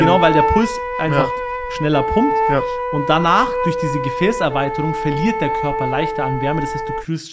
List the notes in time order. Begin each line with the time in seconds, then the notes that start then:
0.00 A4
0.61 B4
1.91 A4
2.56 B4
4.49 A4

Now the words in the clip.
genau, weil der Puls einfach Ja. schneller pumpt. Ja. Und danach, durch diese Gefäßerweiterung, verliert der Körper leichter an Wärme, das heißt, du kühlst